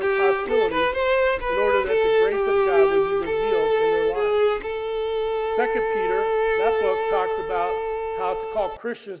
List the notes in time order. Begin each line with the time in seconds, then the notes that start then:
0.01 G4
0.48 A4
0.70 B4
0.93 C5
1.40 B4
1.88 A4
2.31 G4
3.25 A4
4.14 G#4
4.62 A4